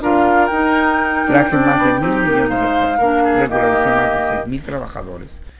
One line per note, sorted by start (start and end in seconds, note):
0.00 0.50 D4
0.00 0.51 F4
0.00 1.51 A#4
0.00 0.46 F5
0.46 1.24 D#4
0.46 1.49 D#4
0.46 2.45 G5
1.26 1.50 D4
1.49 1.75 C4
1.49 1.98 D4
1.49 2.00 D5
1.77 2.00 B3
1.98 2.25 C4
1.98 2.97 D#4
1.98 2.49 G4
2.25 2.50 A#3
2.48 2.98 G#3
2.48 2.98 C5
2.48 3.47 F5
2.98 3.48 A#3
2.98 3.47 D4
2.98 3.22 A#4
3.24 3.48 G#4
3.47 4.47 D#3
3.47 4.46 A#3
3.47 4.49 G4
3.47 4.47 D#5